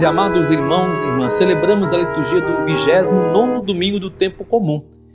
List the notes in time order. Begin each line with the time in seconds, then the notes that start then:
0.00 E4 G#4 B4
0.59 E3 C#5
0.91 F#3
1.22 G#3 D#4 B4
1.80 C#3 E4 A#4
2.40 D#3 D#4 G4
2.68 C#4
3.02 G#3 B3 D#4 G#4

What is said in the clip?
e amados irmãos e irmãs, celebramos a liturgia do 29 domingo do tempo comum.